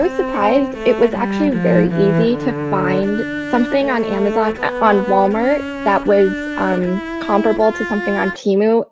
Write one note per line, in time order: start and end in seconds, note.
0.00 0.74 C4
0.74 1.12 A3
1.14 1.52 G3
1.54 1.90 F3
1.90 2.28 E3
2.28 3.03 D3
3.03 3.79 D4
3.80 4.56 A3
4.56 5.31 B3
5.31 6.06 C#4
6.06 6.82 D4
6.84 7.60 E4
7.60 8.36 F4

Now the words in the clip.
was surprised. It was actually very easy to find something on Amazon uh, on Walmart that was um, comparable to something on Temu